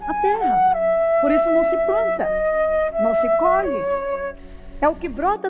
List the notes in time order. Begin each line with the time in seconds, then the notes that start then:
0.00 G#5
0.38 F#5
0.73 E5
2.18 D#5
2.91 E5
3.63 C#5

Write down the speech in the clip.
a terra. Por isso não se planta, não se colhe. É o que brota